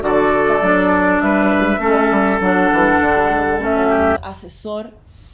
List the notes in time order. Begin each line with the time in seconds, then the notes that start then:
0.00 D3 F#4 A4 D5
0.61 F#3 D4
1.20 G3 B4 E5
1.78 A3 C#4 A4
2.11 G3
2.40 F#3 D4 F#5
2.72 E3
3.00 D3
3.58 A3 C#4 E5
3.88 G4